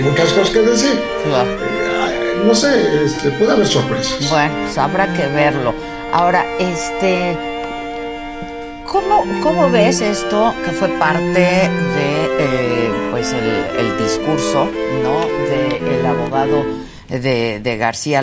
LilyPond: <<
  \new Staff \with { instrumentName = "violin" } { \time 4/4 \tempo 4 = 114 f''4 d''4. dis''8 f''4 | d''4 g''2. | f''4 g''2 f''4~ | f''1~ |
f''4 a''2 g''4~ | g''4 a''4 g''4 e''4~ | e''4 f''4 e''4 d''4 | c''8 b'8 c''4 b'4 a'4 | }
  \new Staff \with { instrumentName = "violin" } { \time 4/4 c''4 ais'2 c''4 | ais'2. c''4 | ais'1~ | ais'1~ |
ais'4 c''8 ais'8 c''8 a'8 d''4 | c''2 b'4 c''4 | b'4 a'4 g'8 a'8 b'4 | a'2 gis'4 e'4 | }
  \new Staff \with { instrumentName = "viola" } { \time 4/4 f'2 g'4 f'4~ | f'4 dis'2. | d'4 dis'2 d'4~ | d'1~ |
d'4 f'2. | e'4 f'4 g'2 | e'8 d'8 c'8 d'8 e'2~ | e'4 f'8 d'8 b8 c'16 d'16 c'4 | }
  \new Staff \with { instrumentName = "cello" } { \time 4/4 a4 ais4 a8 g8 a4 | ais4 dis4 dis'4 c'4 | ais8 gis8 g8 f8 dis4 ais4~ | ais1~ |
ais4 a8 g8 f4 ais4 | c'4 f2 c'4 | gis4 a8 b8 c'4 gis4 | a4 d4 e4 a,4 | }
>>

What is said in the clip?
muchas cosas que decir. Eh, no sé, este, puede haber sorpresas. Bueno, pues habrá que verlo. Ahora, este, ¿cómo, cómo ves esto que fue parte de, eh, pues el, discurso, no, del abogado de, de García